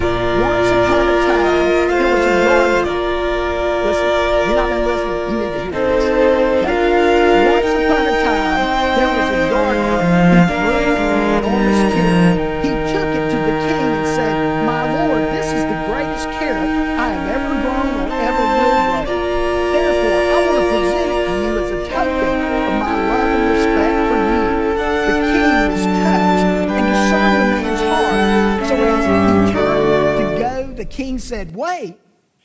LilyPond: <<
  \new Staff \with { instrumentName = "violin" } { \time 4/4 \tempo 4 = 63 d''4. dis''8 f''4 d''4~ | d''2 c''4 f''4 | g''2 f''2 | ais''4 g''2.~ |
g''2. a''4 | ais''2. g''4~ | g''2 fis''8 g''8 a''4 | g''4 fis''4 e''4 d''4 | }
  \new Staff \with { instrumentName = "violin" } { \time 4/4 ais'2 c''4 ais'4~ | ais'2 a'4 ais'4~ | ais'4 c''2 ais'4~ | ais'1~ |
ais'2. c''4 | d''2. c''8 ais'8 | a'1 | b'4 a'4. g'8 fis'4 | }
  \new Staff \with { instrumentName = "viola" } { \time 4/4 f'1~ | f'2 dis'4 f'4 | dis'2. d'4 | dis'1~ |
dis'1 | f'2. dis'4 | e'2 d'2~ | d'2 cis'4 a4 | }
  \new Staff \with { instrumentName = "cello" } { \time 4/4 ais,4 ais4 a4 ais4~ | ais2 c'4 d'4 | dis'4 c'4 gis8 f8 ais8 gis8 | g8 f8 dis2.~ |
dis4 dis'4 cis'4 c'4 | ais2. c'4 | cis'2 d'4 fis4 | g4 a8 g8 a8 g,8 d4 | }
>>